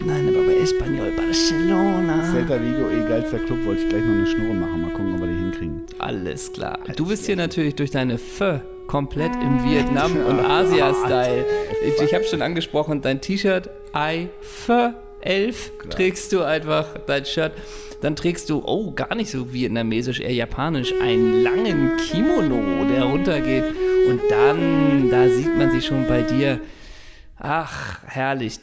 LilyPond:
\new Staff \with { instrumentName = "viola" } { \time 4/4 \tempo 4 = 72 fis'4 e'2 dis'4 | e'2. fis'4~ | fis'2. b4 | fis'4. gis'8 a'4 gis'4~ |
gis'1~ | gis'1~ | gis'4 fis'4 e'8 dis'8 cis'4 | dis'8 fis'8 gis'8 cis'8 fis'8 e'8 dis'4 | }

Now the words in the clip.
Nein, aber bei Espanyol Barcelona. Celta Vigo, eh geilster Club, wollte ich gleich noch eine Schnurre machen. Mal gucken, ob wir die hinkriegen. Alles klar. Du bist hier natürlich durch deine Pho komplett im Vietnam- und Asia-Style. Ich, ich habe schon angesprochen, dein T-Shirt, I Pho 11, trägst du einfach, dein Shirt. Dann trägst du, oh, gar nicht so vietnamesisch, eher japanisch, einen langen Kimono, der runtergeht. Und dann, da sieht man sie schon bei dir. Ach, herrlich.